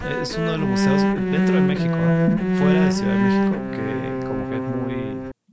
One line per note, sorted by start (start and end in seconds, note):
0.00 0.29 B3
0.32 0.57 A3
0.57 1.16 G3
1.16 1.75 F#3
1.78 2.36 E3
2.40 2.94 F#3
2.94 3.53 G3
3.56 5.32 C3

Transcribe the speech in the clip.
Es uno de los museos dentro de México, ¿ah? fuera de Ciudad de México, que como que es muy